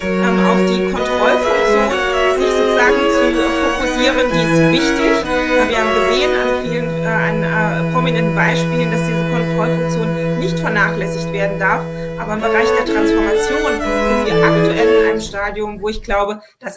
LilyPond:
<<
  \new Staff \with { instrumentName = "violin" } { \time 4/4 \tempo 4 = 126 cis''2 dis''4 e''4 | fis''8 e''8 dis''4 cis''4 fis''4~ | fis''4 gis''4 fis''8 e''8 fis''4 | e''4 dis''4 e''2~ |
e''1~ | e''1~ | e''1 | fis''4 e''4 d''4 cis''4 | }
  \new Staff \with { instrumentName = "violin" } { \time 4/4 ais'2 b'2 | cis''4 gis'2 cis''4 | b'2 ais'4 b'4 | cis''4 b'2.~ |
b'1~ | b'1~ | b'2 cis''4 a'4~ | a'4 b'4 a'8 gis'8 a'4 | }
  \new Staff \with { instrumentName = "viola" } { \time 4/4 fis'2. gis'4 | fis'2 e'2 | dis'4 e'2 dis'4 | fis'2 gis'2~ |
gis'1~ | gis'1~ | gis'2 a'4 e'4 | d'4. b8 e'2 | }
  \new Staff \with { instrumentName = "cello" } { \time 4/4 fis2 b4 ais8 gis8 | ais4 c'4 cis'8 b8 ais4 | b4 e4 cis'4 b4 | ais4 b4 e2~ |
e1~ | e1~ | e2 a8 b8 cis'8 a8 | d'4 gis4 e4 a4 | }
>>